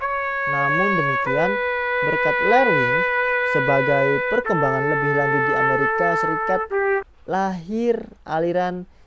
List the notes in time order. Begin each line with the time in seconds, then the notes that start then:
0.00 C#5
1.25 B4
4.45 A4
6.71 G4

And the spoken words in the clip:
Namun demikian, berkat Lewin, sebagai perkembangan lebih lanjut di Amerika Serikat, lahir aliran